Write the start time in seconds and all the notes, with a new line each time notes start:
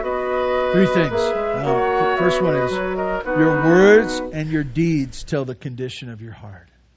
0.00 B3 F#4 B4 D#5
1.10 A#3 G#4 E5
1.34 G#3
1.62 A#3 F#4 C#5 F#5
2.16 B3 E5
2.43 B4 D#5
2.69 F#3 C#5
2.95 A#4 D#5
3.23 B3 D#4 F#4 B4
3.78 B2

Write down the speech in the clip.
Three things. Uh, f- first one is your words and your deeds tell the condition of your heart.